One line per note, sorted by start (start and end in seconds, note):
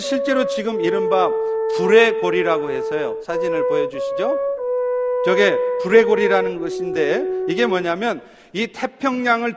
0.00 0.64 C#5
0.64 3.28 A4
3.28 3.92 B4
3.92 4.57 C#5
4.57 5.89 B4
5.89 6.55 A#4
6.57 7.89 F#4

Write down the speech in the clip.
실제로 지금 이른바 불의 골이라고 해서요. 사진을 보여주시죠. 저게 불의 골이라는 것인데 이게 뭐냐면 이 태평양을